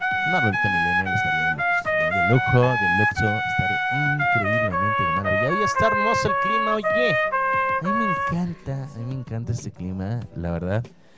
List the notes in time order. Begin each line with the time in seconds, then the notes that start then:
0.00 F#5
0.52 G#5
1.05 F#5
1.58 F5
1.85 D#5
2.10 F5
2.34 F#5
2.61 G#5
3.15 F#5
4.18 F5
4.43 D#5
4.71 C#5
5.24 D#5
5.48 C#5
5.75 C5
6.26 C#5
6.83 D#5
7.31 C5
7.84 C#5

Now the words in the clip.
una rolita millennial estaría de lujo, ¿no? De lujo, de luxo, estaría increíblemente de maravilla. Hoy está hermoso el clima, oye. A mí me encanta, a mí me encanta este clima, la verdad.